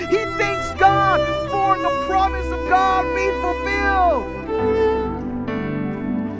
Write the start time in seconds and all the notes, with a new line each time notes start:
0.00 E5
0.76 D5
1.46 C#5
2.24 B4
4.45 A4